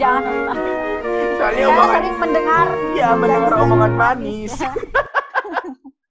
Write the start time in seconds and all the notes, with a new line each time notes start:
0.00 G#3 B3 G#4 F5
0.24 A#3 C#4
0.50 B3 D#4 F#4 D#5
0.79 G#4
0.99 A#3 F4 A#4 D5
1.50 A3 F#4 C5 D#5
1.76 F4
1.99 A#3 A#4 C#5
2.27 C5
2.52 D#3 F#4 C#5
2.78 D#4
3.01 F3 C4 A4 C5
3.29 C#4
3.44 D#4
3.54 A#2 C#4 F4 A#4